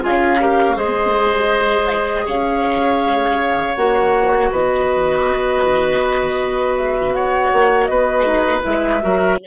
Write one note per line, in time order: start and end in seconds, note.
0.00 0.76 C#4
0.00 0.38 F4
0.00 0.40 G#4
0.00 0.78 F5
0.39 0.75 G4
0.39 0.76 A#4
0.75 2.26 G#3
0.75 3.75 G#4
0.75 2.25 C5
0.75 2.28 D#5
2.25 3.76 C#4
2.25 4.50 C#5
2.25 3.76 F5
3.76 4.51 A#3
3.76 8.62 F#4
3.76 4.51 F#5
4.51 7.51 B3
4.51 7.13 B4
4.51 6.77 D#5
6.77 7.14 E5
7.14 7.90 C#5
7.14 7.85 F#5
7.52 7.88 A#3
7.85 8.25 B3
7.85 9.02 B4
7.85 8.60 D#5
8.25 8.62 D#4
8.62 9.03 G#3
8.62 9.00 E4
8.62 9.38 E5
9.01 9.38 F#3
9.01 9.38 F#4
9.01 9.38 A#4